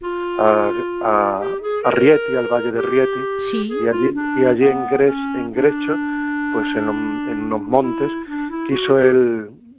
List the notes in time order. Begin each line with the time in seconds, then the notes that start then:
0.01 F4
1.38 G4
1.61 G#4
1.82 A#4
2.75 G4
3.67 G#4
3.89 F4
4.12 D4
4.56 B3
5.03 C#4
5.54 D4
7.79 E4
8.26 D4
8.49 E4
8.69 F#4
8.94 G4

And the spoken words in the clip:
a, a, a Rieti al valle de Rieti y allí y allí en Gres, en Grecho pues en, en unos montes quiso él